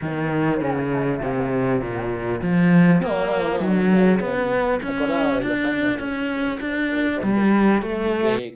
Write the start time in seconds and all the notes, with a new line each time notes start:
0.01 D#3
0.60 C#3
1.22 C3
1.81 A#2
2.42 F3
3.02 A#3
3.59 F#3
4.19 B3
4.82 C#4
5.42 D4
5.99 C#4
6.60 D4
7.22 G3
7.82 A3